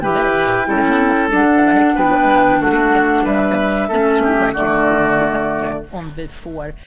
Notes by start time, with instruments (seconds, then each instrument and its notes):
0.00 bassoon E4, clarinet G4, oboe B4, flute G5
0.64 bassoon C#4, clarinet E4, oboe A4
1.30 bassoon D4, clarinet D4, flute F#5
1.95 bassoon B3, oboe B4, flute G5
2.59 bassoon A3, oboe F#4, flute F#5
3.24 bassoon G3, oboe B4, flute E5
3.88 bassoon A3, clarinet C#4, oboe A4
4.23 oboe G4
4.52 bassoon D3, clarinet A3, oboe F#4, flute D5